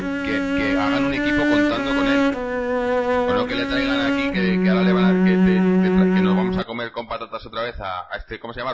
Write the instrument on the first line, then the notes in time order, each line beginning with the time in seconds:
cello
0.00 C#4
1.14 D4
1.76 C#4
2.33 B3
3.49 C#4
4.33 F#3